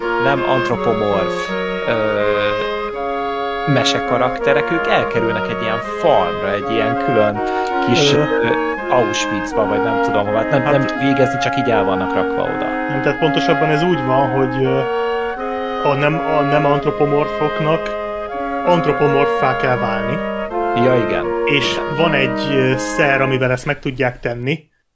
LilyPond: <<
  \new Staff \with { instrumentName = "flute" } { \time 4/4 \tempo 4 = 82 cis''2 dis''2 | f''2 cis''4 dis''4~ | dis''4 f''4 fis''4 gis''4~ | gis''4 fis''8 f''8 dis''4 f''4 |
fis''2 f''4 gis''8 fis''16 gis''16 | fis''2 f''4 dis''4~ | dis''4 f''2 dis''4 | f''8 dis''8 cis''4 dis''4 c''4 | }
  \new Staff \with { instrumentName = "oboe" } { \time 4/4 ais'8 c''8 cis''2 c''4 | cis''2 f'4 ais'8 cis''8 | c''4 cis''8 c''8 ais'4 dis''8 cis''8 | c''4 ais'4 gis'2 |
ais'4 gis'2. | cis''4 dis''4 cis''4 c''4~ | c''4 cis''2. | c''4 ais'2 gis'4 | }
  \new Staff \with { instrumentName = "clarinet" } { \time 4/4 f'4 gis'4 ais'4 gis'4~ | gis'2 ais'2 | gis'2 fis'8 f'8 dis'4 | f'8 dis'8 cis'4 dis'4 cis'4~ |
cis'4 dis'4 cis'4 dis'4 | ais'4 gis'2.~ | gis'2 ais'2 | f'2 dis'2 | }
  \new Staff \with { instrumentName = "bassoon" } { \time 4/4 ais8 gis8 fis8 f8 fis8 dis8 gis4 | cis4 cis'8 c'8 ais8 gis8 fis4 | gis4 cis'4 dis'8 cis'8 c'8 ais8 | gis4 ais4 c'4 cis'4 |
ais4 c'4 cis'4 c'4 | ais4 c'4 cis'4 gis4~ | gis4 cis'8 c'8 ais8 gis8 g4 | a4 ais8 gis8 g4 gis4 | }
>>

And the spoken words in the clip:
nem antropomorf ö, mesekarakterek, ők elkerülnek egy ilyen farmra, egy ilyen külön kis Ö. ö, Auschwitzba, vagy nem tudom hova, nem, Hát- nem kivégezni, csak így el vannak rakva oda. Nem, tehát pontosabban ez úgy van, hogy a nem, a nem antropomorfoknak antropomorfá kell válni, Ja, igen. és igen. van egy szer, amivel ezt meg tudják tenni,